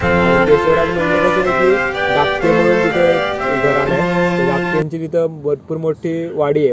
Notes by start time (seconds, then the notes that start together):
0.00 F3 C4 A4 F5
0.46 F4 C5
0.71 E4
0.96 D4 B4 D5
1.42 C4 G4 C5 E5
1.69 F5
1.93 B3 D5 G5
2.39 A3 A4 C5 F5
2.91 B3 G4 D5
3.37 C4 C5 E5
3.86 F3 F4 A5